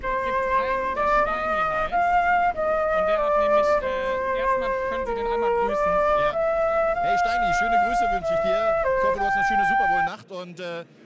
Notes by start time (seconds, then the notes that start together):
0.02 C5
0.95 D5
1.25 D#5
1.90 F5
2.54 D#5
3.17 D5
3.81 C5
5.06 A#4
5.68 D5
6.32 E5
6.94 F5
8.21 E5
8.84 C5
9.17 G5